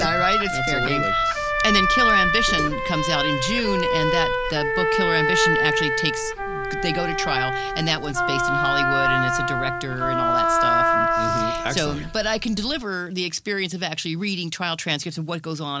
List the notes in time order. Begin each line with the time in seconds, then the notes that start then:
0.00 E5
0.44 F5
0.89 E5
1.34 D5
2.70 C5
3.62 B4
4.54 A4
6.36 G4
8.13 F4
9.99 E4